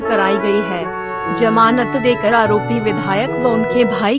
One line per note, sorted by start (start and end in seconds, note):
0.00 0.40 A3
0.00 0.80 C#4
0.00 0.82 E4
0.00 0.39 A4
0.39 0.78 G#3
0.39 0.79 B4
0.78 1.19 F#3
0.78 2.03 F#4
0.78 3.23 A4
0.78 1.61 C#5
1.24 1.63 E3
1.61 2.03 D3
1.61 2.42 E5
2.04 2.45 C#3
2.04 2.42 E4
2.42 2.85 B2
2.42 2.83 D4
2.42 3.24 F#5
2.84 3.24 D3
2.84 3.24 C#4
3.23 3.64 E3
3.23 4.05 B3
3.23 3.64 G#4
3.23 4.05 E5
3.66 4.05 F#3
3.66 4.05 A#4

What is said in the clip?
कराई गई है। जमानत देकर आरोपी विधायक व उनके भाई